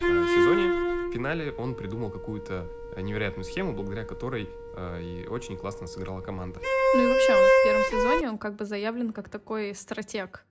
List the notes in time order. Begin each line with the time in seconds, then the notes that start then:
0.01 F4
1.26 A#4
6.63 C5
7.91 B4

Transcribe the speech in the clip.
сезоне, финале он придумал какую-то невероятную схему, благодаря которой э, и очень классно сыграла команда. Ну и вообще он в первом сезоне, он как бы заявлен как такой стратег.